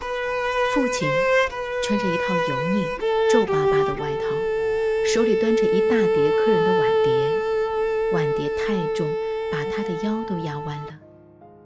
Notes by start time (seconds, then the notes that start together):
0.01 B4
1.00 C5
1.50 B4
3.00 A4
3.47 G4
3.98 A4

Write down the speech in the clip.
父亲穿着一套油腻、皱巴巴的外套，手里端着一大叠客人的碗碟，碗碟太重，把他的腰都压弯了。